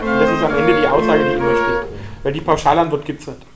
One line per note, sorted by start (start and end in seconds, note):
0.00 0.45 A3
0.00 0.47 C4
0.00 0.46 C5
0.00 0.26 F5
0.26 0.47 D#5
0.47 0.92 A#3
0.47 0.92 C#5
0.47 0.92 F5
0.92 1.37 A3
0.92 1.82 F4
0.92 1.37 C5
0.92 1.39 C5
1.37 1.82 A#3
1.37 1.84 A#4
1.37 1.84 C#5